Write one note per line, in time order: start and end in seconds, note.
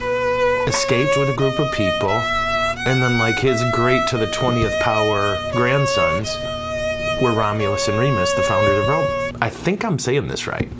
0.00 0.69 B4
0.69 1.38 C#5
1.38 2.07 D#5
2.07 2.76 E5
2.76 3.45 F#5
3.46 4.14 E5
4.14 5.51 D#5
5.51 6.20 C#5
6.23 7.59 D#5
7.59 9.31 C#5